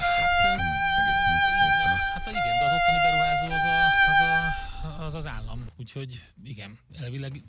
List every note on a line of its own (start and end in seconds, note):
0.00 0.57 F5
0.57 2.32 G5
2.34 3.49 F5
3.49 4.65 G5